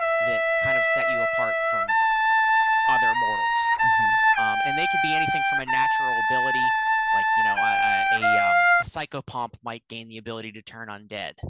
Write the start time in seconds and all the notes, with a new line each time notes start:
0.00 E5
1.87 A5
3.13 A#5
3.78 A5
4.35 G5
5.67 A5
7.56 G5
8.21 F5